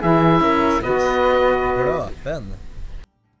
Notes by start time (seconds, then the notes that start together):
0.00 E3 E4 G#4 E5
0.40 C#4 A#4
0.81 B3 F#4 B4 D#5